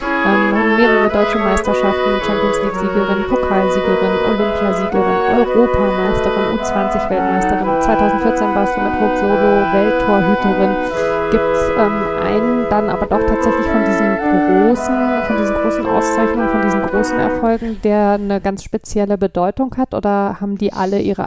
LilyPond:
<<
  \new Staff \with { instrumentName = "flute" } { \time 4/4 \tempo 4 = 110 cis''4. dis''8 e''4 dis''4 | cis''2 dis''2 | e''4 fis''4 dis''2 | e''4 fis''4 g''4 fis''4~ |
fis''4 g''4 fis''2 | e''1 | c''4 e''4 fis''4 e''4 | d''4 c''4 b'2 | }
  \new Staff \with { instrumentName = "oboe" } { \time 4/4 gis'4 a'4 b'8 cis''8 b'4~ | b'4 ais'4 b'2~ | b'4 cis''4 b'2~ | b'4 a'4 b'2~ |
b'1~ | b'1 | a'2. b'4~ | b'4 a'4 g'4 fis'4 | }
  \new Staff \with { instrumentName = "clarinet" } { \time 4/4 e'4. fis'8 gis'4 fis'4 | gis'4 fis'2. | gis'4 fis'2. | b4 cis'8 dis'8 e'2 |
dis'4 e'2 dis'4 | gis'1 | e'2 d'4 b4 | e'2. dis'4 | }
  \new Staff \with { instrumentName = "bassoon" } { \time 4/4 cis'8 b8 a4 gis8 a8 b4 | e4 fis4 b4 ais4 | gis4 ais4 b4 a4 | gis4 fis4 e4 b4 |
b,4 e4 b4 b,4 | e1 | a8 b8 cis'4 d'4 gis4~ | gis4 a4 e'4 b4 | }
>>